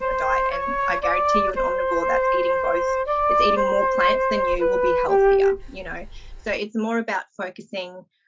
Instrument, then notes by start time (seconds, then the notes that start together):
flute
0.00 C5
0.50 C#5
1.01 D5
1.55 C5
3.06 D5
3.56 C5
4.59 B4
5.07 G4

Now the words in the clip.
in your diet. And I guarantee you, an omnivore that's eating both, it's eating more plants than you, will be healthier. You know, so it's more about focusing